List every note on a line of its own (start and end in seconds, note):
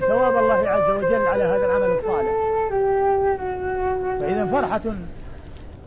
0.00 0.64 C5
0.64 0.98 D5
1.01 1.32 C5
1.32 2.01 B4
2.01 2.70 A4
2.70 3.37 G4
3.37 4.73 F#4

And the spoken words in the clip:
ثواب الله عز وجل على هذا العمل الصالح. فإذا فرحة